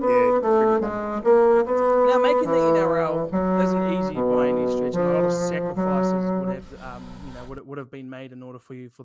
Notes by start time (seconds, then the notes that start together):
0.00 B3
0.41 A3
0.80 G#3
1.23 A#3
1.65 B3
2.44 E3
3.31 F#3
4.12 B2
4.92 F3
5.75 F#3